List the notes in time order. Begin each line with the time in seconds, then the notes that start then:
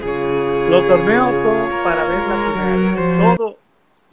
0.00 C#3 F4 G#4 C#5
1.69 A#3 A#4
2.14 G#3
2.51 F#3 F#4
2.95 F3 C5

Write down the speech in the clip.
Los torneos son para ver las finales. Todo,